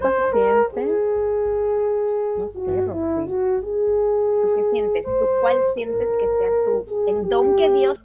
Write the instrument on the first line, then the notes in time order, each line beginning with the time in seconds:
horn
0.00 C5
0.33 A#4
0.72 G#4
2.54 F#4
2.90 E4
3.26 F#4
3.62 G#4
5.03 C5
5.77 A#4
6.87 G#4
7.23 G4